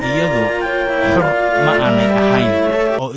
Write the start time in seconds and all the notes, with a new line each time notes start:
0.00 A#3 F4 D5 A#5
0.60 C#5 G5
0.89 E4
1.19 F4 D5 F5
1.52 A3
1.83 G3 A#4 E5
2.10 G4
2.40 A3 E4 C#5
2.73 A4
2.86 G4